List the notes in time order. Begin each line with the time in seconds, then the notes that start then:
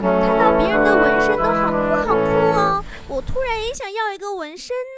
0.00 F#3 A3 C#4 A4
0.36 E3
0.69 D3 F#4 B4
1.36 E3 G#3 E4
1.71 D4
2.04 A2 E3 C#4 A4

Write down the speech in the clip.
看到别人的纹身都好酷好酷哦，我突然也想要一个纹身